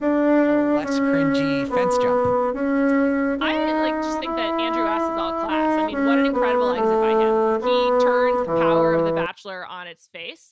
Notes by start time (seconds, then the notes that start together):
0.00 D4
0.83 C#4
1.69 B3
2.54 C#4
3.40 D#4
4.23 E4
5.49 D#4
5.92 C#4
6.32 B3
6.75 A3
7.61 B3
8.45 E3